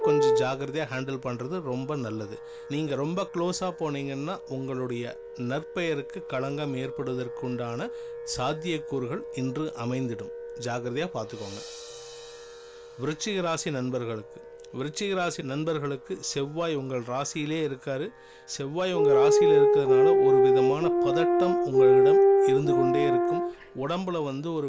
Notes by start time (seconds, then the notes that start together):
0.00 A4
0.48 A#4
18.94 G#4
19.85 G4
20.79 F4
21.72 G4
22.64 F4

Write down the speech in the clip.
கொஞ்சம் ஜாகிரதையாக ஹேண்டில் பண்ணுறது ரொம்ப நல்லது. நீங்கள் ரொம்ப க்ளோஸாக போனீங்கன்னா உங்களுடைய நற்பெயருக்கு களங்கம் ஏற்படுவதற்குண்டான சாத்தியக்கூறுகள் இன்று அமைந்திடும். ஜாகிரதையாக பார்த்துக்கோங்க. விருச்சிக ராசி நண்பர்களுக்கு விருச்சிக ராசி நண்பர்களுக்கு செவ்வாய் உங்கள் ராசியிலே இருக்காரு. செவ்வாய் உங்கள் ராசியில் இருக்கிறதுனால ஒரு விதமான பதட்டம் உங்களிடம் இருந்து கொண்டே இருக்கும். உடம்புல வந்து ஒரு